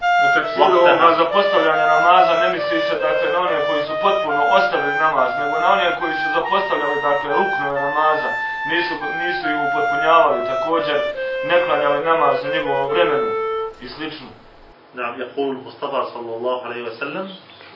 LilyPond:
\new Staff \with { instrumentName = "clarinet" } { \time 4/4 \tempo 4 = 140 f''4 e''2 d''4 | f''4 e''4 d''4 c''4 | d''4 dis''4 f''4 g''4 | f''2 g''4 ais''4~ |
ais''4 g''4 a''2~ | a''4 g''4 f''2 | e''4 d''4 c''2 | b'4 c''8 b'8 a'2 | }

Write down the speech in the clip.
u tefsiru ovoga zapostavljanja namaza ne misli se dakle na one koji su potpuno ostavili namaz, nego na one koji su zapostavljali dakle ruknove namaza, nisu, nisu ih upotpunjavali, također ne klanjali namaz u njegovom vremenu i slično. نعم يقول المصطفى صلى الله عليه وسلم